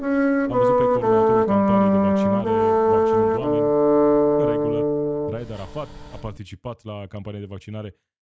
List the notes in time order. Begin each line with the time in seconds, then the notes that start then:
0.00 C#4
0.51 B3
1.00 A3
1.46 G3
2.43 A3
3.40 D3